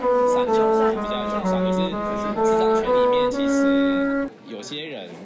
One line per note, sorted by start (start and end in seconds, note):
0.00 0.45 B3
0.45 0.93 A3
0.94 1.42 G#3
1.42 1.90 F#3
1.90 2.34 G#3
2.34 2.82 A3
2.84 3.31 B3
3.31 4.26 C#4